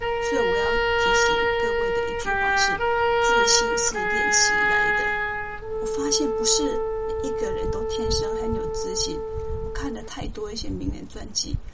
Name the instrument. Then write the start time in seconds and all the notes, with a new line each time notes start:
oboe
0.01 A#4
2.24 G4
2.79 A#4
3.94 G#4
5.61 A4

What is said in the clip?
所以我要提醒各位的一句话是：自信是练习来的。我发现不是每一个人都天生很有自信。我看了太多一些名人传记，